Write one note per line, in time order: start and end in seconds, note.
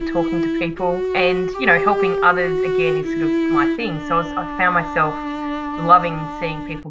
0.00 0.74 E4
0.77 1.53 F#4
1.53 2.28 G4
2.28 3.03 F#4
3.04 3.78 E4
3.78 6.82 D4